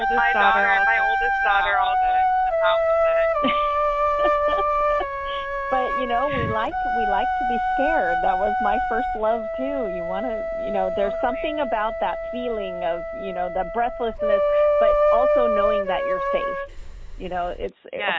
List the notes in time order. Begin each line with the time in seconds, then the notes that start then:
0.00 G5
1.70 F#5
2.50 E5
3.34 D5
5.00 C#5
6.70 F#5
9.18 E5
14.18 D5
15.84 C#5